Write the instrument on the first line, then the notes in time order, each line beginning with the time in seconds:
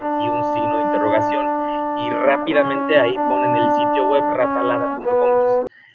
trombone
0.00 D4
2.52 C#4
3.14 D4
4.38 C#4
5.03 B3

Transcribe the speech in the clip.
y un signo de interrogación. Y rápidamente ahí ponen el sitio web ratalada.com. Entonces,